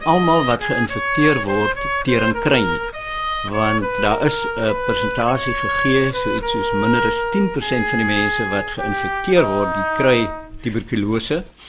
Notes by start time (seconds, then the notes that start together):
0.00 D#5
0.59 G#4
0.88 C#5
1.47 C5
1.75 C#5
2.07 C5
2.34 A#4
2.93 D#5
3.52 C#5
3.81 B4
4.10 A#4
4.66 B4
5.26 C#5
6.13 B4
6.41 A#4
7.60 G#4
8.77 G4
9.34 D#4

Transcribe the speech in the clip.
almal wat geïnfekteer word tering kry nie want daar is 'n persentasie gegee so iets soos minder as 10% van die mense wat geïnfekteer word, die kry tuberkulose